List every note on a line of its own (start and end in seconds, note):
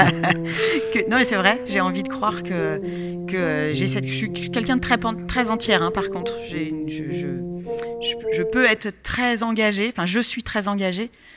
0.01 0.55 E3
0.55 1.12 A3
1.14 1.69 B3
1.69 2.25 C4
2.27 2.55 F3
2.56 2.81 G3
2.81 3.38 F3
3.39 3.67 C4
3.70 4.25 C3
4.25 5.35 F3
5.35 5.63 A#3
5.65 5.94 A3
5.95 6.20 G3
6.20 6.48 A#3
6.51 7.07 D#3
7.07 7.64 F3
7.66 8.22 A#3
8.22 8.77 A3